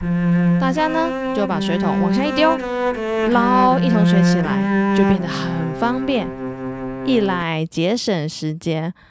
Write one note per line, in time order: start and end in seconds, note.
0.01 0.75 F3
0.76 1.49 C4
1.49 2.23 G3
2.23 2.59 C4
2.59 2.95 B3
2.95 3.32 A3
3.33 3.69 G3
3.69 4.43 F3
4.46 5.18 G3
5.18 7.40 C3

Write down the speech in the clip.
大家呢就把水桶往下一丢，捞一桶水起来，就变得很方便。一来节省时间，